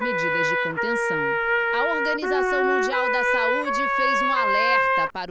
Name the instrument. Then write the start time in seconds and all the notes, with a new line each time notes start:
trumpet
0.00 B4
0.76 A#4
2.22 F#4
2.91 B4
3.64 C#5
4.35 C5